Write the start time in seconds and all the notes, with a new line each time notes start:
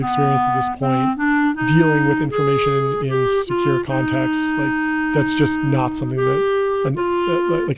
0.01 B3
0.79 C4
1.16 D4
1.54 D#4
2.29 G#4
3.07 G4
3.46 F4
3.87 D#4
6.14 G4
6.93 F4